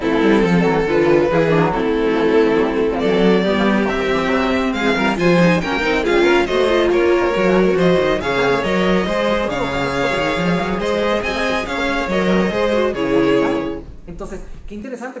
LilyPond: <<
  \new Staff \with { instrumentName = "violin" } { \time 4/4 \tempo 4 = 139 a'2 b'2 | a'2. d''4~ | d''4 e''2 f''4 | gis''4 g''4 f''4 dis''4 |
cis''2 dis''4 f''4 | dis''2 f''2~ | f''4 dis''4 gis''4 f''4 | dis''2 cis''2 | }
  \new Staff \with { instrumentName = "violin" } { \time 4/4 e'4 a'2 gis'4 | e'2. a'4 | g'2. gis'8 ais'8 | c''4 ais'4 gis'8 ais'8 c''4 |
ais'2 c''4 cis''4~ | cis''4 c''4 cis''2~ | cis''4 c''4 dis''4 cis''4~ | cis''4 c''4 gis'2 | }
  \new Staff \with { instrumentName = "viola" } { \time 4/4 c'2 f'4 e'8 d'8 | c'1 | b4 c'2. | f'8 dis'8 cis'8 dis'8 f'4 fis'8 f'8~ |
f'4 fis'2 gis'4 | ais'4 gis'2.~ | gis'1 | ais'4 gis'8 fis'8 e'2 | }
  \new Staff \with { instrumentName = "cello" } { \time 4/4 a8 g8 f8 e8 d4 e4 | a2. fis4 | g4 c'2 gis8 g8 | f4 ais8 c'8 cis'4 a4 |
ais4 fis4 f8 dis8 cis4 | fis4 gis4 cis4. dis8 | f8 fis8 gis4 c'4 cis'4 | fis4 gis4 cis2 | }
>>